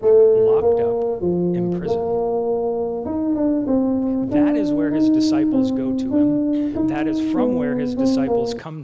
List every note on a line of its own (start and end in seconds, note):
0.01 0.61 A3
0.61 1.21 A#3
1.21 1.82 F3
1.85 3.05 A#3
3.05 3.35 D#4
3.35 3.65 D4
3.66 4.27 C4
4.31 4.91 D4
4.91 5.52 D#4
5.52 6.10 C4
6.10 6.72 D4
6.75 7.35 D#4
7.35 7.96 B3
7.96 8.27 C4
8.27 8.57 A#3